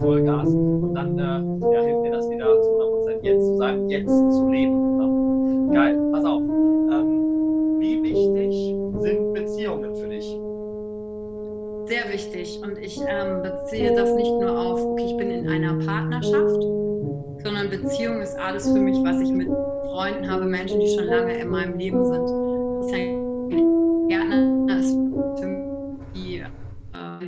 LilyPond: \new Staff \with { instrumentName = "tuba" } { \time 4/4 \tempo 4 = 74 d8 e8 f4 ais4 a4 | g4 c'2 d'4 | dis'2 g4 gis4~ | gis1 |
cis'4 ais2 dis4 | gis4 cis4 cis'4 c'4 | cis'4 fis8 gis8 ais8 fis8 b4~ | b4 e'4 c'4 cis'4 | }